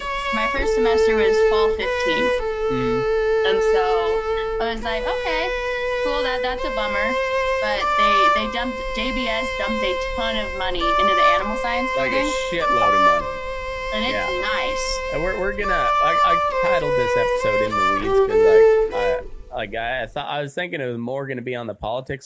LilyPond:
\new Staff \with { instrumentName = "viola" } { \time 4/4 \tempo 4 = 100 cis''4 a'2 b'4 | a'1 | b'2. c''4~ | c''4 d''4 c''2~ |
c''2 d''4 c''4~ | c''4 d''4 c''2~ | c''2 d''4. c''8 | b'4 c''8 d''8 g'8 a'4 b'8 | }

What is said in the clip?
my first semester was fall 15. Mm, And so I was like, okay, cool. That that's a bummer. But they they dumped JBS dumped a ton of money into the animal science building. like a shitload of money. and it's yeah. nice. And we're we're gonna. I, I titled this episode "In the Weeds" because I I like I, thought I was thinking it was more going to be on the politics